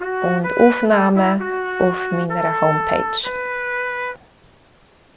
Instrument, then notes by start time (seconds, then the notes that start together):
trumpet
0.00 F#4
0.42 B4
0.90 A4
1.15 E4
1.39 F#4
2.29 A4
3.23 B4